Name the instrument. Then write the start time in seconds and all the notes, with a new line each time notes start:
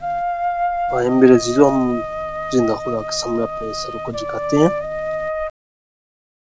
flute
0.00 F5
1.04 D#5
4.12 D5
4.80 D#5